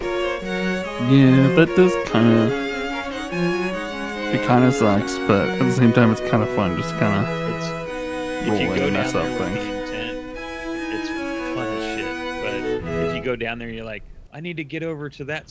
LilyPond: <<
  \new Staff \with { instrumentName = "violin" } { \time 4/4 \tempo 4 = 145 cis''4 fis''4 dis''2 | cis''4 dis''4 f''4. fis''8 | gis''4 fis''2 f''4 | fis''2 dis''4. e''8~ |
e''2. fis''4~ | fis''1~ | fis''4 gis''2. | fis''2. e''4 | }
  \new Staff \with { instrumentName = "violin" } { \time 4/4 ais'8 c''8 cis''2 c''4 | ais'4 gis'2 ais'16 cis''16 c''16 cis''16~ | cis''2 c''4 gis'4 | fis'4 ais'4 b'2~ |
b'1~ | b'1~ | b'2. cis''4~ | cis''4 b'4. a'8 gis'4 | }
  \new Staff \with { instrumentName = "viola" } { \time 4/4 f'4 ais'4 gis'4. fis'8 | f'4 dis'4 cis'8 c'8 cis'8 dis'8 | f'4 dis'8 cis'8 dis'4 cis'4~ | cis'4 fis'2. |
gis'2. dis'4~ | dis'1~ | dis'4 e'2.~ | e'2 dis'4 b4 | }
  \new Staff \with { instrumentName = "cello" } { \time 4/4 ais4 fis4 gis4 f4 | ais4 c'4 cis'2 | f8 fis8 gis2 cis'8 b8 | ais4 fis4 b4 b,4 |
e2. b4~ | b1~ | b4 e'4 dis'4 cis'8 b8 | a4 b4 b,4 e4 | }
>>